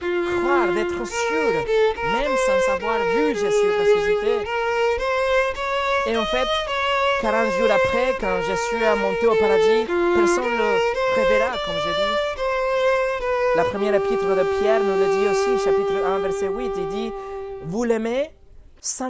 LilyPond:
\new Staff \with { instrumentName = "violin" } { \time 4/4 \tempo 4 = 108 f'2 ais'4 a'8 ais'8 | c''4 ais'4 gis'2 | ais'4 c''4 cis''4 dis''4 | cis''4 c''4.~ c''16 ais'4~ ais'16~ |
ais'8. a'4 f'4 ais'4 c''16~ | c''8. d''4. c''4. b'16~ | b'8. g'2.~ g'16~ | g'1 | }